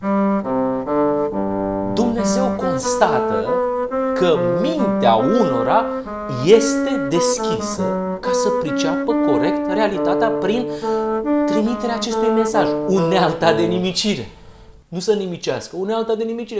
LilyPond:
\new Staff \with { instrumentName = "bassoon" } { \time 4/4 \tempo 4 = 139 g4 c4 d4 g,4~ | g,4 g4 c'8 b8 a4 | b4 c'4 f4 g4 | c'2 gis4 cis'4~ |
cis'8 b8 a8 gis8 fis4 b4 | cis'4 d'2 d4~ | d4 a4 d'4 gis4 | a4 d4 e4 a,4 | }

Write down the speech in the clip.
Dumnezeu constată că mintea unora este deschisă ca să priceapă corect realitatea prin trimiterea acestui mesaj. Unealta de nimicire. Nu să nimicească, unealta de nimicire.